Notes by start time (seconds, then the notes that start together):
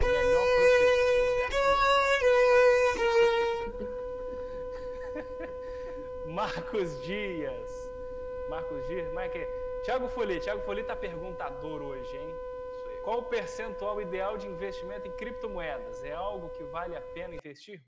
0.01 B4
1.51 C#5
2.21 B4
2.97 A#4
3.70 B4